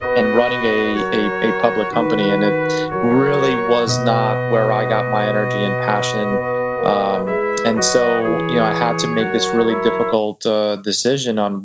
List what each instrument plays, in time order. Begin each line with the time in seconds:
0.00 tuba B3, trombone F#4, horn B4, trumpet D#5
0.93 tuba F#3, horn A#4, trumpet C#5
1.92 tuba D#3, trumpet B4, horn B4
2.90 tuba F#3, horn A#4, trumpet C#5
3.85 tuba B2, horn B4, trumpet D#5
6.30 tuba B3
6.77 tuba A#3
7.25 tuba G#3, trombone E4, trumpet E5
7.75 tuba F#3, trombone F#4, trumpet D#5
8.20 tuba E3, trombone G#4, trumpet C#5
9.19 tuba F#3, trombone F#4, horn A#4
9.68 trombone E4